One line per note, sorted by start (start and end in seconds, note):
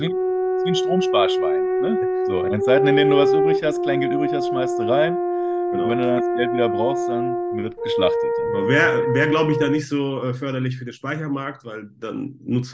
0.00 2.56 F#4
2.56 3.60 G4
3.63 7.76 F4
7.77 9.84 A#4